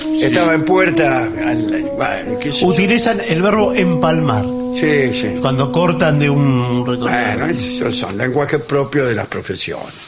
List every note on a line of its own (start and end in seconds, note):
0.00 0.89 D#4
0.89 1.34 E4
1.35 1.80 D#4
1.80 2.25 C#4
2.26 2.65 B3
2.65 3.55 A#3
3.58 8.04 B3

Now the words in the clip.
estaba en puerta. al- bueno, qué sé yo. Utilizan el verbo empalmar Sí, sí. cuando cortan de un recorrido. Bueno, esos son lenguajes propios de las profesiones.